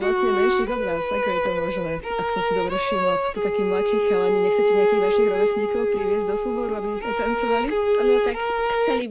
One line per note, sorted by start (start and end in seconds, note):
0.00 0.67 F#4
0.67 2.00 B4
2.03 2.68 A#4
2.68 3.34 C#5
3.34 7.01 G#4
7.01 7.68 A#4
7.70 8.34 G#4
8.34 9.00 A#4